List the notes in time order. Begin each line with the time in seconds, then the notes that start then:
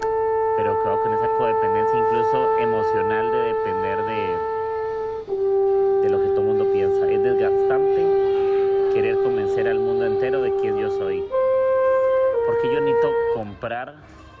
0.00 A4
5.28 G4
11.30 C5
12.33 A#4